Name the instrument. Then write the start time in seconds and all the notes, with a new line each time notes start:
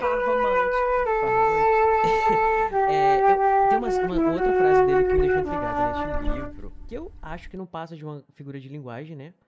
flute
0.00 B4
1.05 A4
2.71 G4
3.80 F#4
4.11 E4
4.36 F#4
5.44 D4